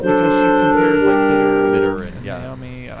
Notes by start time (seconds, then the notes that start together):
0.00 F#3 D4 A4 C5
0.74 A#4
0.99 G3 G4